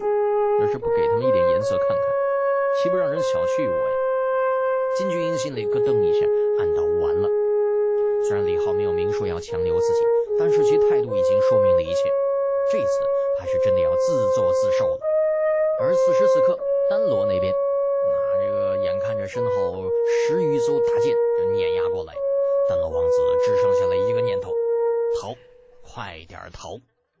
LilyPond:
\new Staff \with { instrumentName = "horn" } { \time 4/4 \tempo 4 = 76 gis'4 ais'8 c''8 cis''2 | c''2. gis'4~ | gis'1 | ais'4 gis'4 c''4 cis''4~ |
cis''4 c''2 dis''4 | c''4 cis''2.~ | cis''8 b'8 ais'2. | cis''4 b'2 ais'4 | }